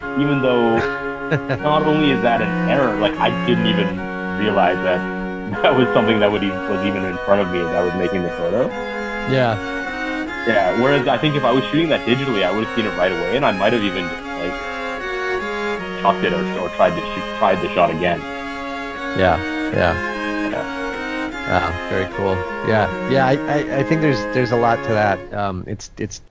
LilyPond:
<<
  \new Staff \with { instrumentName = "violin" } { \time 4/4 \tempo 4 = 76 gis'2 ais'4 b'4 | cis''8 b'8 ais'2 gis'4 | cis''4 dis''2 f''4 | fis''4 f''4 dis''4 f''4 |
fis''4 gis''8 fis''8 f''4 fis''8 f''8 | dis''2. f''4 | fis''4 gis''4 fis''4 f''8 dis''8 | cis''2 c''4 cis''4 | }
  \new Staff \with { instrumentName = "oboe" } { \time 4/4 f'2 fis'2 | gis'4 fis'2 f'4 | fis'2. gis'4 | fis'4 gis'8 ais'8 c''4 cis''4~ |
cis''4 dis''4 cis''2~ | cis''4 c''2 cis''4~ | cis''4 c''4 ais'4 gis'4 | ais'2 gis'2 | }
  \new Staff \with { instrumentName = "cello" } { \time 4/4 cis'2. dis'4 | cis'2. b4 | cis'4 b2. | cis'8 dis'8 f'8 fis'8 gis'2 |
ais'4 gis'2 fis'8 gis'8 | ais'4 gis'2. | cis'8 dis'8 f'8 dis'8 cis'8 dis'8 f'4~ | f'4 dis'2 f'4 | }
  \new Staff \with { instrumentName = "cello" } { \time 4/4 cis2 fis4 f8 dis8 | f4 fis2 gis4 | ais4 b4. ais8 gis4 | ais8 c'8 cis'4 gis4 cis'4 |
c'8 ais8 c'4 cis'8 c'8 ais8 gis8 | fis4 gis2 cis'4 | ais4 gis4 ais8 c'8 cis'8 c'8 | ais8 gis8 fis8 dis8 gis4 cis4 | }
>>